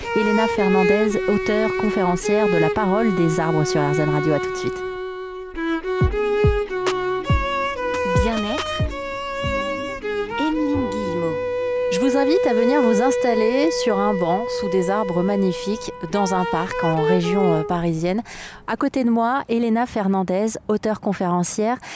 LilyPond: \new Staff \with { instrumentName = "violin" } { \time 4/4 \tempo 4 = 108 ais'4 gis'4 fis'2 | gis'4 fis'2.~ | fis'2 e'8 fis'8 gis'4 | fis'4 cis''4 b'4 dis''4 |
cis''2 gis'8 ais'8 b'4~ | b'1~ | b'1~ | b'4 ais'4 b'8 a'8 gis'4 | }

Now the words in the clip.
Elena Fernandez, auteure, conférencière de la parole des arbres sur RZN Radio. À tout de suite. Bien-être, Emeline Guillemot. Je vous invite à venir vous installer sur un banc sous des arbres magnifiques dans un parc en région euh, parisienne. À côté de moi, Elena Fernandez, auteure conférencière.